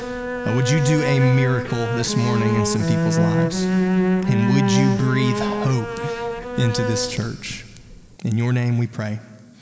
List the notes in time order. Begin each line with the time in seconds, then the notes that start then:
0.00 B3
1.67 A#3
2.07 G#3
2.79 E3
3.51 F#3
4.24 G3
4.97 G#3
5.69 A#3
6.42 B3